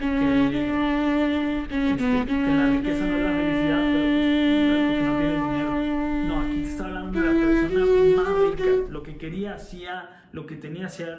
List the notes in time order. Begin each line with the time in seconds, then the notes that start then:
0.00 C#4
0.52 D4
1.70 C#4
1.98 B3
2.27 C#4
2.82 D4
7.14 E4
7.69 F#4
8.24 G4
8.58 F#4